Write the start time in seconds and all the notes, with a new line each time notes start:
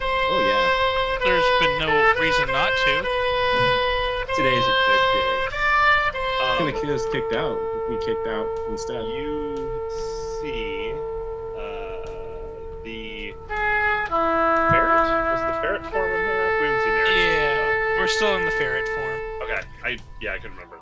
0.00 C5
1.20 B4
1.86 A4
2.15 B4
2.47 C5
3.03 B4
4.27 C5
5.51 D5
6.13 C5
6.72 A4
13.49 G#4
14.09 E4
15.92 A4